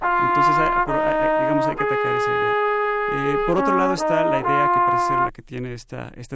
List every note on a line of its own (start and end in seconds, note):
0.02 0.87 F4
0.87 1.75 D#4
1.78 3.54 G#4
3.56 3.98 C#4
3.98 4.42 D#4
4.43 5.29 F4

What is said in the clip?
Entonces, hay- digamos, hay que atacar esa idea. Eh, por otro lado está la idea que parece ser la que tiene esta, esta